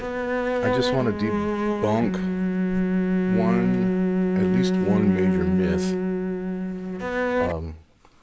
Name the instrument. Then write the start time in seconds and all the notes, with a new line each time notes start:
cello
0.00 B3
0.98 G#3
2.00 F#3
7.00 B3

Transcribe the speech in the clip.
I just want to debunk one, at least one major myth, um,